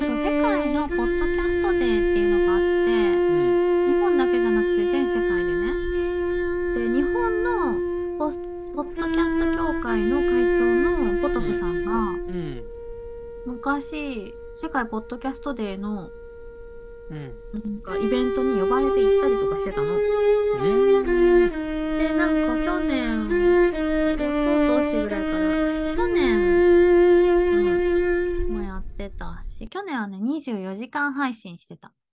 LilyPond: \new Staff \with { instrumentName = "viola" } { \time 4/4 \tempo 4 = 67 d'4 f'2.~ | f'1~ | f'2 e'4 f'4~ | f'2 ais'2~ |
ais'1 | g'2 gis'4 g'8 f'8 | dis'2 f'8 dis'8 d'4 | dis'4 f'2. | }